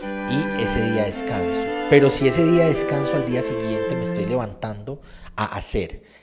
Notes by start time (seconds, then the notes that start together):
0.00 G3 D4 B4 G5
1.12 A3 C4 A4 F5
1.66 B3 D4
2.19 C4 E4 G4 E5
2.74 B3 D5
3.27 A3 A4 C5
3.86 F3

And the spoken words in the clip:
y ese día descanso. Pero si ese día descanso, al día siguiente me estoy levantando a hacer.